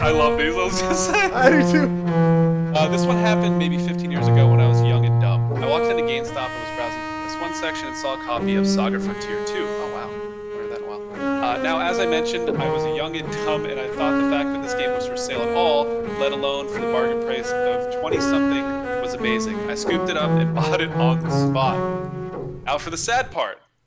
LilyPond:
\new Staff \with { instrumentName = "double bass" } { \time 4/4 \tempo 4 = 86 ais4 fis4 f4 e4 | f2 ais,2 | ais4 dis'2. | g4 gis2. |
cis'8 c'8 ais4 dis4 gis4 | cis'4 b4 ais4 gis4 | ais4 b4 cis'4 b8 a8 | gis8 fis8 e8 dis8 e8 cis8 fis4 | }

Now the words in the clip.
I love these. I was just saying. I do too. Uh, this one happened maybe 15 years ago when I was young and dumb. I walked into GameStop and was browsing PS1 section and saw a copy of Saga Frontier 2. Oh wow, haven't heard that in a while. Uh, now, as I mentioned, I was a young and dumb, and I thought the fact that this game was for sale at all, let alone for the bargain price of 20 something, was amazing. I scooped it up and bought it on the spot. Now, for the sad part,